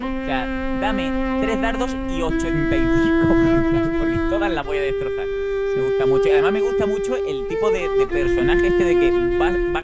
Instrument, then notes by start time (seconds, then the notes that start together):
viola
0.00 C4
2.29 E4
4.64 G4
7.49 A4
7.79 G4
8.10 F4